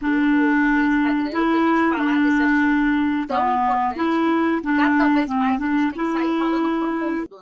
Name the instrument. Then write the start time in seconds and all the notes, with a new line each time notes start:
clarinet
0.01 D4
1.32 E4
1.96 D4
3.29 B3
3.95 E4
4.63 D4
5.26 C4
5.59 D4
5.95 E4